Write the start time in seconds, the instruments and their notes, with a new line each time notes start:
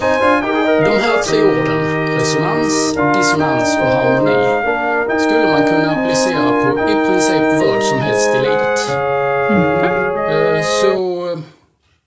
0.00 tuba C4, trombone D#4, horn C5, trumpet G#5
0.21 tuba D4, trombone F4
0.42 tuba D#4, trombone G4, horn A#4, trumpet G5
0.54 trombone G#4
0.61 trombone A#4, horn D#5
0.82 tuba A#3, trumpet F5
1.05 trombone G#4, horn D5
1.25 tuba D#3, trombone G4, horn A#4, trumpet D#5
2.52 tuba D#4
2.95 tuba D4, trombone F4, trumpet F5
3.39 tuba D#4, trombone D#4, trumpet G5
3.58 tuba D4
3.78 tuba C4, horn C5
4.01 tuba A#3
4.21 tuba G#3, trumpet F5
4.63 tuba A#3, trombone D4, horn A#4
5.07 trombone D#4, tuba D#4, trumpet G5
5.51 tuba D4
5.88 tuba C4, horn C5, trumpet G#5
6.32 tuba D4, trombone F4, horn A#4
6.75 trombone D#4, tuba D#4, trumpet G5
7.60 tuba G3, trumpet A#5
8.01 tuba G#3, horn C5, trumpet G#5
8.44 trombone G#4, trumpet F#5
8.85 tuba C#3, horn C#5, trumpet F5
9.53 tuba D#3
9.72 tuba F3
9.94 tuba F#3
10.13 tuba G#3, trumpet D#5
10.56 horn C5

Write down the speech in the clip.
De här tre orden, resonans, dissonans och harmoni, skulle man kunna applicera på i princip vad som helst i livet. Eh, Så eh,